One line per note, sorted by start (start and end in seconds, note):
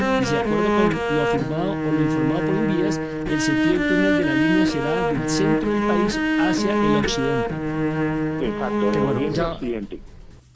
0.00 0.23 C4
0.23 0.44 A#3
0.44 0.91 G#3
0.92 1.38 A#3
1.38 3.26 D#3
3.29 3.75 D#4
3.76 4.23 D4
4.23 4.68 D#4
4.68 5.15 A#3
5.16 5.62 D#3
5.63 6.10 G#3
6.11 6.57 D#4
6.57 7.04 G#3
7.05 7.49 A#3
7.49 8.43 D#3
8.45 9.39 G#3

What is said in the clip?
Dice, de acuerdo con lo afirmado o lo informado por Envías, el sentido del túnel de la línea será del centro del país hacia el occidente. Exacto, de oriente occidente.